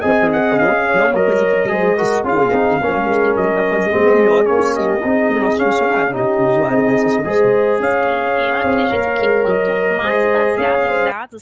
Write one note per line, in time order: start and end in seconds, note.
0.00 0.59 C4
0.00 1.12 G#4
0.00 0.83 D#5
0.00 0.28 G#5
0.32 0.58 F#5
0.58 1.13 C#4
0.58 1.13 F5
0.86 1.69 C#5
1.13 1.68 F#3
1.13 1.68 A#4
1.13 2.26 D#5
1.68 2.23 G#3
1.68 1.95 G#4
1.68 1.97 C5
1.97 2.24 F#4
1.97 2.24 A#4
2.23 2.51 C#4
2.23 2.52 F4
2.23 2.80 G#4
2.23 3.36 F5
2.51 2.79 C4
2.51 2.80 D#4
2.81 3.09 A#3
2.81 3.90 C#4
2.81 3.91 A#4
3.09 3.36 G#3
3.36 3.92 F#3
3.36 4.45 D#5
3.90 4.48 G#3
3.90 4.44 C4
3.90 4.74 G#4
4.44 5.03 A#3
4.44 4.99 C#4
4.44 4.73 C#5
4.74 5.02 G4
4.74 5.58 D#5
5.03 5.58 C4
5.03 5.57 D#4
5.03 6.12 G#4
5.57 6.12 C#4
5.57 6.68 C#4
5.57 6.14 F5
6.12 7.23 D#4
6.12 6.67 G4
6.12 7.81 D#5
6.67 7.24 C4
6.67 7.22 G#4
7.24 7.79 G#3
7.24 8.89 G#4
7.24 7.81 C5
7.79 8.63 C#4
7.79 10.03 C#5
7.79 9.48 F5
8.63 8.91 C4
8.89 9.19 A#3
8.89 10.00 A#4
9.19 9.45 G#3
9.45 10.01 F#3
9.45 10.57 D#5
10.01 10.56 G#3
10.01 11.12 G#4
10.01 10.58 C5
10.57 11.12 C#4
10.57 10.87 C#5
10.57 11.12 F5
10.87 11.12 C5